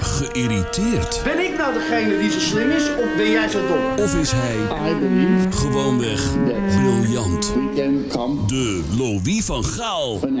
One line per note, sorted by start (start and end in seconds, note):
0.00 1.51 A#3
1.51 2.52 D#4
2.53 2.98 D4
2.98 3.49 D#4
3.52 3.99 C4
3.99 4.25 C#4
4.25 4.51 C4
4.51 4.76 A#3
4.77 5.01 G#3
5.01 5.52 F#3
5.52 6.03 G#3
6.05 6.53 C#3
6.53 7.04 G3
7.06 8.06 G#3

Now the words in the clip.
Geïrriteerd? Ben ik nou degene die zo slim is of ben jij zo dom? Of is hij I believe gewoonweg that briljant? we can come De Louis van Gaal